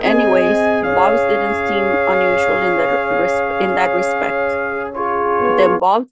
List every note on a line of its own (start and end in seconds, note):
0.00 0.87 C4
0.00 4.93 G#4
0.00 0.84 D#5
0.00 0.83 G#5
0.83 4.91 C#5
0.83 4.90 F5
0.89 5.39 C#4
4.94 5.80 F4
4.94 5.80 G#4
4.94 5.80 C#5
5.40 5.80 B3